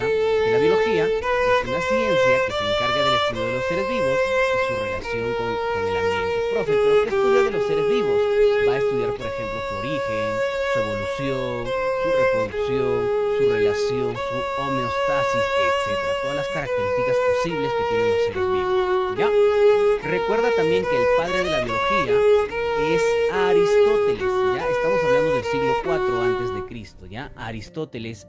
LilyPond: \new Staff \with { instrumentName = "violin" } { \time 4/4 \tempo 4 = 72 a'4. b'8 c''4 d''4 | c''2 ais'2 | gis'8 g'8 gis'2 cis''4~ | cis''2 c''4 gis'4~ |
gis'4 cis''2. | b'4 ais'4 fis'4 gis'4 | ais'4 b'8 cis''16 dis''16 cis''8 gis'8 ais'4 | gis'4 fis'8 b'4 ais'8 fis'4 | }